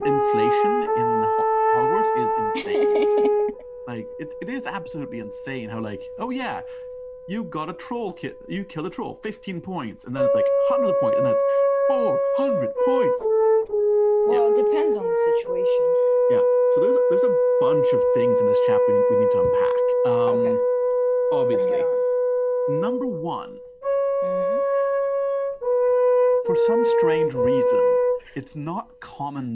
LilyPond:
\new Staff \with { instrumentName = "horn" } { \time 4/4 \tempo 4 = 68 gis'4 a'2 gis'4 | b'1~ | b'2.~ b'8 cis''8~ | cis''2~ cis''8 b'8 a'8 gis'8~ |
gis'4 ais'8 b'2~ b'8~ | b'1~ | b'2. cis''4~ | cis''4 b'4 ais'4 b'4 | }